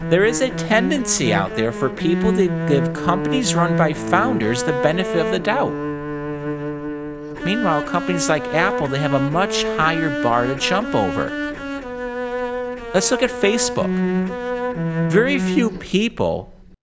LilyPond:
\new Staff \with { instrumentName = "cello" } { \time 4/4 \tempo 4 = 122 e8 dis8 e8 fis8 gis8 e8 a8 gis8 | fis4 e4 d4 e4 | a,4 b4 a4 d4~ | d2. d'4 |
cis'4 b4 cis'4 a4 | d'4 cis'8 b8 cis'4 d'8 cis'8 | b2 ais4 b4 | fis4 b4 e4 fis4 | }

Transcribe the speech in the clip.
There is a tendency out there for people to give companies run by founders the benefit of the doubt. Meanwhile, companies like Apple, they have a much higher bar to jump over. Let's look at Facebook. Very few people